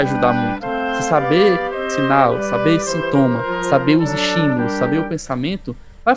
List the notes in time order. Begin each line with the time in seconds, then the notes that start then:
0.00 G3 D4 B4 G5
0.59 A3 C4 C5 F5
1.14 B3 G4 D5
1.70 C4 C5 D#5
2.30 G3 B4 D5
2.85 E3 C5
3.13 A#4
3.43 F3 F4
3.98 F#3 D4 A4 D5
4.57 G3 G4 A#4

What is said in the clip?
ajudar muito. Você saber sinal, saber sintoma, saber os estímulos, saber o pensamento, vai